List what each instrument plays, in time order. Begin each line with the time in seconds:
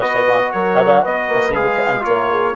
0.00 bassoon B3, trombone F#4, horn B4, trumpet D#5
0.51 bassoon F#3, horn A#4, trumpet C#5
1.01 bassoon B3, horn B4, trumpet D#5
1.28 bassoon A#3
1.53 bassoon G#3, trombone G#4, trumpet F5
2.00 bassoon A#3, trombone F4, horn A#4, trumpet C#5
2.30 horn G#4